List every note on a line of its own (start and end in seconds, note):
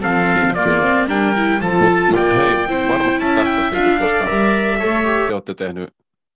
0.00 0.57 F3
0.00 0.53 C4
0.00 0.53 A4
0.00 0.54 F5
0.54 0.81 A#3
0.54 1.06 A#3
0.54 1.07 F4
0.54 1.07 D5
0.81 1.07 C4
1.06 1.59 G3
1.06 1.34 D4
1.06 1.60 A#4
1.06 1.61 G5
1.36 1.60 E4
1.60 2.13 F3
1.60 2.66 F4
1.60 2.14 A4
1.60 2.14 A5
2.14 2.67 A#3
2.14 2.67 D5
2.14 3.20 G5
2.67 3.19 C4
2.67 3.72 E4
2.67 3.20 C5
3.19 3.72 C#4
3.19 4.00 E5
3.19 3.45 A5
3.45 3.71 G5
3.72 4.27 D4
3.72 3.98 F4
3.72 4.26 F5
4.00 4.24 A4
4.00 4.78 D5
4.24 4.82 G3
4.24 4.77 A#4
4.24 5.30 E5
4.78 5.30 A3
4.78 5.04 A4
4.78 5.30 C#5
5.04 5.30 G4